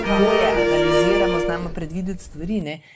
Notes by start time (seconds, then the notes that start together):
0.00 G3 G4 A#4 D#5
0.28 A3
0.54 A#3 F4 D5